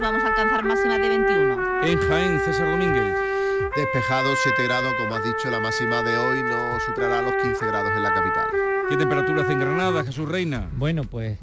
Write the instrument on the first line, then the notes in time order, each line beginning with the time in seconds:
trumpet
0.00 A4
0.64 G4
1.56 F#4
1.87 G4
3.71 C5
5.14 A4
6.97 G4
7.60 A4
8.52 G4
8.83 F#4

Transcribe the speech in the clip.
vamos a alcanzar máxima de 21. En Jaén, César Domínguez. Despejado 7 grados, como has dicho, la máxima de hoy no superará los 15 grados en la capital. ¿Qué temperatura hace en Granada, Jesús Reina? Bueno, pues